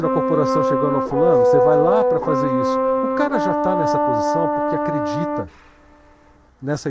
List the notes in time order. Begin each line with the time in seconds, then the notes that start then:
0.00 C4
1.12 B3
2.24 C4
3.29 D4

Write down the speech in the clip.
da corporação chegando ao fulano, você vai lá para fazer isso. O cara já está nessa posição porque acredita nessa